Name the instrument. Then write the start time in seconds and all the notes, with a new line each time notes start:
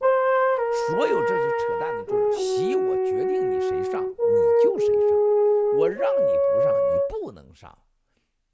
horn
0.01 C5
0.58 A#4
2.08 G#4
2.36 F#4
4.18 A#4
4.74 G#4
5.96 C#5